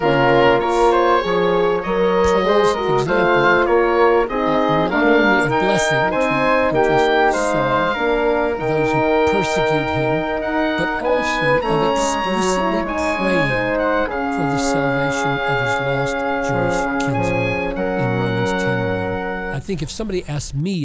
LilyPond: <<
  \new Staff \with { instrumentName = "oboe" } { \time 4/4 \tempo 4 = 98 ais'4 cis''2 dis''4~ | dis''4 f''4 cis''4 dis''4 | f''4 g''4 gis''4 g''4 | f''2 g''2~ |
g''4 fis''4 gis''4 ais''4~ | ais''4 gis''4. fis''8 f''4~ | f''1 | gis''4 fis''2. | }
  \new Staff \with { instrumentName = "flute" } { \time 4/4 f'4 ais'8 c''8 cis''2 | c''8 ais'8 c''4 ais'4 gis'4 | ais'2 c''4 g'4 | c''4 ais'2.~ |
ais'2 b'4 cis''4~ | cis''2 c''4 gis'4~ | gis'1~ | gis'4 ais'2. | }
  \new Staff \with { instrumentName = "horn" } { \time 4/4 cis'4 f'4 gis'4 ais'4 | gis'8 fis'8 f'2 dis'4 | ais4 dis'2.~ | dis'4 d'4 dis'2~ |
dis'2. cis'4 | fis'8 e'8 dis'8 cis'8 dis'4 cis'4~ | cis'1~ | cis'1 | }
  \new Staff \with { instrumentName = "bassoon" } { \time 4/4 ais2 f4 fis4 | gis4 a4 ais4 c'4 | d'4 dis'4 c'4 ais4 | gis4 ais4 dis2~ |
dis4 dis'4 b4 a8 gis8 | fis4 gis2 cis4~ | cis2. f8 cis8 | f4 fis2. | }
>>